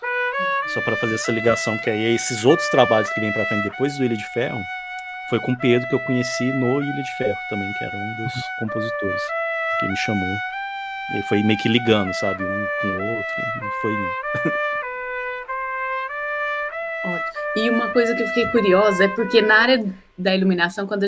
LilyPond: \new Staff \with { instrumentName = "trumpet" } { \time 4/4 \tempo 4 = 97 b'8 cis''8 d''4 e''4 fis''4 | d''4 e''4 fis''2~ | fis''4 e''2 fis''4~ | fis''2 d''4 e''4 |
fis''4 g''2 fis''8 e''8 | d''4 e''4 c''4 d''4 | b'4 c''4 d''4 e''4 | d''4 e''4 c''4 b'4 | }